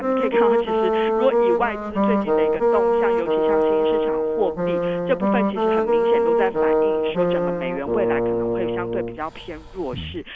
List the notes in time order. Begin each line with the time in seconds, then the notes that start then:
0.00 C4
0.31 A#3
0.65 A3
1.30 A#3
1.59 G#3
1.94 G3
2.25 D#3
2.58 A#3
3.24 D#3
4.55 F3
5.19 G3
5.55 A3
5.85 A#3
6.53 D#3
7.14 F3
7.85 A#2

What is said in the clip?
你可以看到，其实如果以外资最近的一个动向，尤其像新兴市场货币这部分，其实很明显都在反映说，整个美元未来可能会相对比较偏弱势。